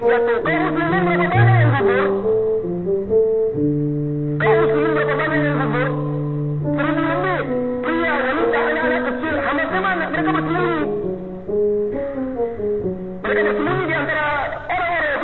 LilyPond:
\new Staff \with { instrumentName = "tuba" } { \time 4/4 \tempo 4 = 136 ais4 dis4 f4 ais,4 | g4 a4 f8 g8 a4 | d2 a2 | d2. d'4 |
cis'4 b2 ais4 | b4 cis'4 fis4 dis4 | ais8 gis8 fis4 gis4 cis'8 c'8 | ais8 gis8 fis4 gis4 cis4 | }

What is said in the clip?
jatuh. Kau muslimin berapa banyak yang gugur? Kau muslimin berapa banyak yang gugur? Seribu lebih. Pria, wanita, anak-anak kecil. Hamasnya mana? Mereka bersembunyi. Mereka bersembunyi di antara orang-orang yang